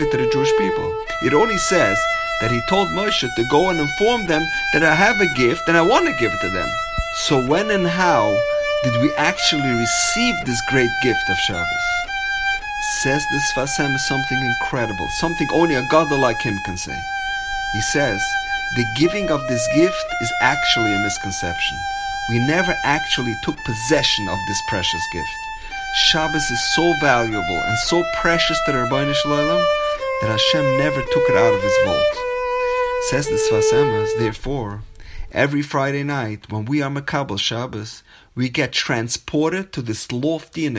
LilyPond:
\new Staff \with { instrumentName = "violin" } { \time 4/4 \tempo 4 = 56 a'4 e''2 fis''4 | g''8 fis''8 e''2 d''4~ | d''8. f''4 g''4 f''8 g''8 gis''16~ | gis''8. g''4 gis''2 g''16~ |
g''4.~ g''16 dis''4 f''4 g''16~ | g''2 a''2 | g''4. f''8 e''4 d''4 | c''4 b'8 c''16 d''16 b'4 a'4 | }